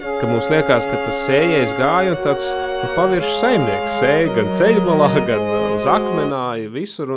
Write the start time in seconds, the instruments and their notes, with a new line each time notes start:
0.00 cello C#4, saxophone G#4, horn C#5, violin F5
2.12 cello A#3, saxophone F#4, violin F#5
3.16 cello G#3, saxophone G#4, violin F5
4.23 cello F#3, saxophone A#4, violin D#5
5.26 cello G#3, saxophone G#4, horn C5
5.79 saxophone F#4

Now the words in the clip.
ka mums liekas, ka tas sējējs gāja un tāds nu, paviršs saimnieks sēja gan ceļu malā, gan uz akmenāja, visur.